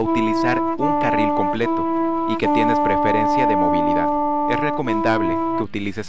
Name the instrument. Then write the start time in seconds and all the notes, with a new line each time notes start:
saxophone
0.00 E4
0.76 D4
1.58 E4
2.39 D4
4.82 E4